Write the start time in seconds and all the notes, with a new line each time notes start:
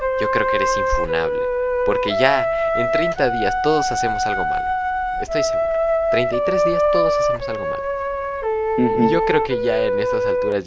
0.00 C5
1.06 B4
2.09 E5
3.15 F#5
5.27 E5
6.32 D5
7.38 C#5
8.42 A4
9.48 B4